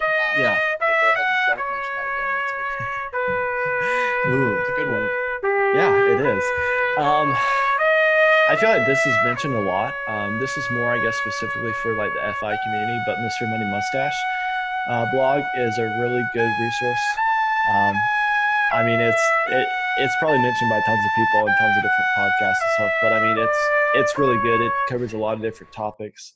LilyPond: \new Staff \with { instrumentName = "trumpet" } { \time 4/4 \tempo 4 = 77 dis''4 e''8 fis''8 cis''2 | b'2. g'4 | b'4 cis''4 dis''4 e''4 | cis''1 |
fis''1~ | fis''4 gis''4 a''4 gis''4 | e''4 fis''4 a''4. g''8 | fis''4 e''4 d''4 cis''4 | }